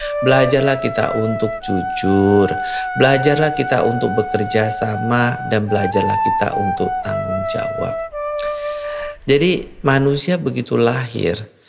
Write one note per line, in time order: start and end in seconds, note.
0.00 0.54 D5
0.55 1.59 E5
1.59 5.65 F#5
5.67 5.92 G5
5.92 6.46 A5
6.50 6.77 G5
6.77 7.02 F#5
7.02 8.11 E5
8.11 9.19 D5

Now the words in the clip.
belajarlah kita untuk jujur, belajarlah kita untuk bekerja sama, dan belajarlah kita untuk tanggung jawab. Jadi, manusia begitu lahir,